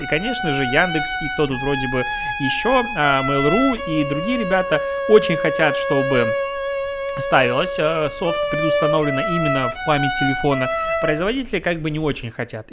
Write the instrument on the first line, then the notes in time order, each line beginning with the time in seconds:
violin
0.00 F#5
1.52 G#5
3.00 E5
3.77 C#5
8.24 D5
9.01 E5
9.75 F#5
10.50 E5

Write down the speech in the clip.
И, конечно же, Яндекс и кто тут вроде бы еще, а, Mail.ru и другие ребята очень хотят, чтобы ставилась, э, софт предустановлено именно в память телефона, производители как бы не очень хотят.